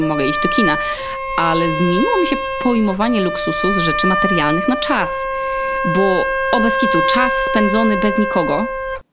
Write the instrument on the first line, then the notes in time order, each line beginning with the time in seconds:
oboe
0.00 D5
0.96 C5
3.00 D5
4.97 C5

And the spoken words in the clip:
mogę iść do kina. Ale zmieniło mi się pojmowanie luksusu z rzeczy materialnych na czas. Bo o czas spędzony bez nikogo,